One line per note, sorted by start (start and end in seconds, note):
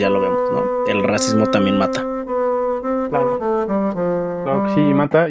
0.00 1.12 B3
1.14 2.26 C4
2.26 2.81 B3
2.81 3.09 C4
3.11 3.38 B3
3.38 3.67 A3
3.67 3.94 G3
3.94 4.50 F3
4.50 5.06 G3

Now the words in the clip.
ya lo vemos, ¿no? El racismo también mata. Claro. Claro que sí, mata,